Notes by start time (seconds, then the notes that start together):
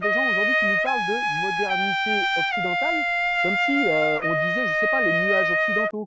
0.01 D#5
0.86 G#5
1.69 G5
2.51 F5
4.21 D#5